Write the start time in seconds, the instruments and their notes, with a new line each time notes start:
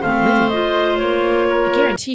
0.00 double bass A3, clarinet C4 F5, oboe C5
0.48 clarinet F4 D#5
0.97 double bass A#3, clarinet C#5
1.49 oboe A#4